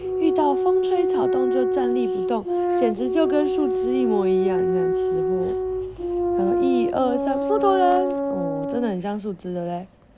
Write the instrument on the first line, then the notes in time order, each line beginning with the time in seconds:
horn
0.00 F#4
2.45 F4
2.97 F#4
5.98 F4
6.96 C#4